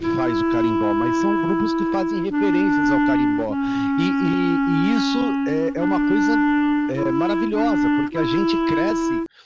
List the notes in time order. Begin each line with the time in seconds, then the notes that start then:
0.00 E4
2.29 D4
3.48 C#4
5.77 D4
6.93 E4
7.51 D4
8.11 E4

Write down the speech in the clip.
faz o carimbó, mas são grupos que fazem referências ao carimbó. E, e, e isso é, é uma coisa é, maravilhosa, porque a gente cresce